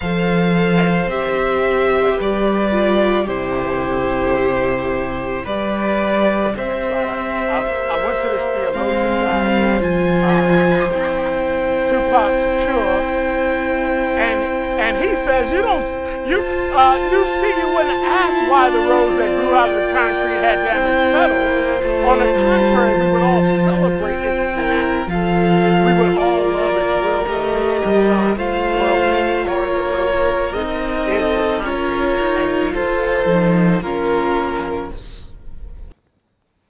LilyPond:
<<
  \new Staff \with { instrumentName = "violin" } { \time 4/4 \tempo 4 = 55 f''4 e''4 d''4 c''4~ | c''4 d''4 e''2 | f''4 gis''4 g''2~ | g''2. a''4~ |
a''2 g''2 | a''2 g''4 f''4 | d''4 dis''4 f''4 cis''4 | dis''4 cis''4 c''4 ais'4 | }
  \new Staff \with { instrumentName = "violin" } { \time 4/4 c''2 b'4 g'4~ | g'4 b'4 c''2~ | c''1~ | c''1~ |
c''4 d''2 c''4~ | c''2~ c''8 ais'8 a'4 | ais'2 c''4 ais'4~ | ais'8 a'8 ais'4 a'4 f'4 | }
  \new Staff \with { instrumentName = "viola" } { \time 4/4 a'4 g'4. f'8 e'4~ | e'4 g'2. | c'4 f'4 e'2~ | e'2. f'4~ |
f'2. e'4 | f'2~ f'8 e'8 f'4~ | f'4 g'4 f'2 | dis'4 f'4. dis'8 cis'4 | }
  \new Staff \with { instrumentName = "cello" } { \time 4/4 f4 c'4 g4 c4~ | c4 g4 c'4 ais4 | gis8 g8 f4 c'2~ | c'2. f'4~ |
f'8 e'8 d'8 c'8 ais4 c'8 ais8 | a8 g8 f4 c'4 f4 | ais4 a8 g8 a4 ais4 | c'4 cis'8 dis'8 f'8 f8 ais4 | }
>>